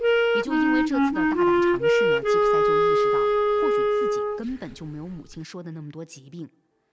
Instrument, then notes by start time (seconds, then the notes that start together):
clarinet
0.00 A#4
0.46 D#4
0.88 C#4
1.11 D#4
1.34 F4
1.79 A#4
2.22 G#4